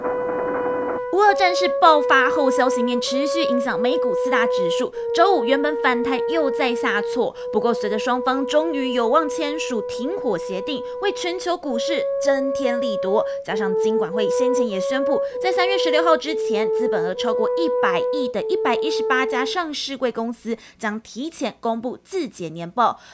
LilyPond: \new Staff \with { instrumentName = "horn" } { \time 4/4 \tempo 4 = 98 b'2 cis''4 b'4~ | b'4 cis''4 b'2 | ais'1 | b'1~ |
b'2. cis''4~ | cis''2 a'4 b'4 | cis''4 b'4. a'4. | b'2 a'2 | }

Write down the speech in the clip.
乌俄战事爆发后，消息面持续影响美股四大指数。周五原本反弹又在下挫，不过随着双方终于有望签署停火协定，为全球股市增添利多。加上金管会先前也宣布，在三月十六号之前，资本额超过一百亿的一百一十八家上市柜公司将提前公布自检年报。